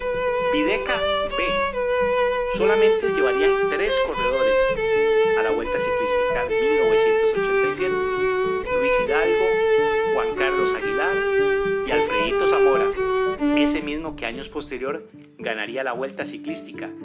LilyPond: \new Staff \with { instrumentName = "violin" } { \time 4/4 \tempo 4 = 139 b'2 d''4 cis''4 | b'2 a'4 g'4~ | g'4 c''8 b'8 c''4 a'4~ | a'4 b'2 a'4~ |
a'4 g'4 fis'2 | b'4 a'2. | fis'4 g'2~ g'8 a'8 | b'8 g'4. fis'4 d'4 | }